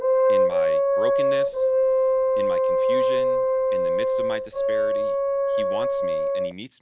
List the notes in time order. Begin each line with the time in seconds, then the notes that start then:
0.00 C5
0.49 C#5
1.53 C5
4.52 C#5